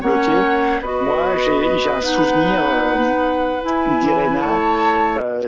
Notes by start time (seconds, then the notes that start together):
0.00 A#3 C#4 C#5 F#5
0.80 B3 F#4 B4 D#5
2.01 D#4 F#5
3.61 E4 G#5
4.01 E3
4.39 A3 C#5 A5